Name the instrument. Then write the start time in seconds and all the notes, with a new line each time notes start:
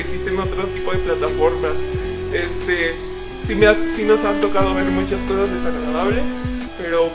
viola
0.03 F#4
3.48 E4
4.01 D4
4.56 C#4
5.10 B3